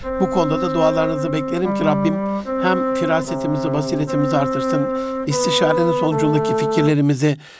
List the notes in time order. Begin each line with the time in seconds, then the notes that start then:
0.02 C4
1.63 G3
2.44 C4
3.25 C3
4.06 C4
5.29 B3
6.09 A3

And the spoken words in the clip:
Bu konuda da dualarınızı beklerim ki Rabbim hem firasetimizi, basiretimizi artırsın, istişarenin sonucundaki fikirlerimizi